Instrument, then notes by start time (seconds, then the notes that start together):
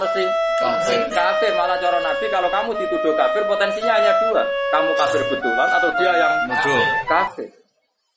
clarinet
0.03 E5
1.09 D#5
1.62 C#5
2.72 D#5
3.80 E5
4.33 C#5
5.41 F#5
5.93 F5
6.49 A5
7.06 B5